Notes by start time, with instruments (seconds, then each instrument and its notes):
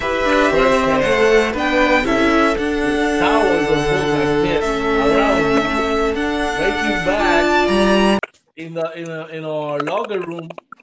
0.00 cello E4, viola G4, violin B4 E5
0.25 cello D4
0.51 cello C4, violin C5
1.01 cello A3, viola A4, violin F#5
1.52 cello B3, viola D4, violin B4 G5
2.04 cello C#4, viola E4, violin A4 E5
2.57 cello D4, viola D4, violin F#5
3.60 cello D3
4.60 cello A3, viola C#4, violin E5
6.13 cello D4, viola D4, violin F#5
7.17 viola F4, violin D5 A5
7.67 cello G3, violin A#5